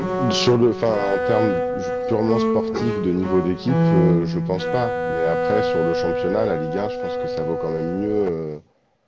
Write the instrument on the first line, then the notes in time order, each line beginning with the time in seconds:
double bass
0.00 F#3
0.92 B3
2.28 A3
2.77 G#3
3.23 F#3
3.68 E3
4.57 B3